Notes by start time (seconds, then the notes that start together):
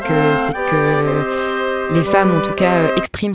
0.00 A3 C4 C5 F5
0.52 B3 G4 D5 G5
1.02 C4 C5 D#5
2.04 G3 B4 D5
2.56 C4 C5 D#5